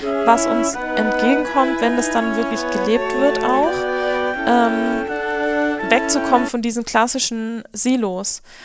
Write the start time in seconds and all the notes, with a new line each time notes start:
0.00 C#4 G#4 E5
0.36 E4
0.72 B3 D#4 B4 F#5
1.43 E4 G#5
1.82 D#4
2.19 C#4 C#5
2.54 B3
2.91 A3 F#4 A5
3.62 B3 D5 G5
4.33 C#4 E4 A4
5.07 D4 F#5
5.77 C#4 E4 A5
6.14 G5
6.33 A5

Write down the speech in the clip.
was uns entgegenkommt, wenn das dann wirklich gelebt wird auch. Ähm, wegzukommen von diesen klassischen Silos.